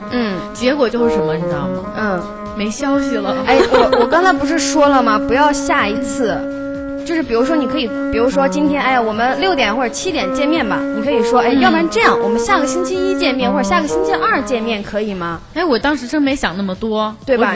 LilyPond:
\new Staff \with { instrumentName = "bassoon" } { \time 4/4 \tempo 4 = 130 gis2 dis4 f8 fis8 | gis2 cis'4 c'8 ais8 | c'4 cis'2.~ | cis'1 |
c'4 cis'4 fis4 gis4 | cis2 c'4 cis'4 | ais4 gis4 ais4 c'4 | cis'4 g4 dis4 gis4 | }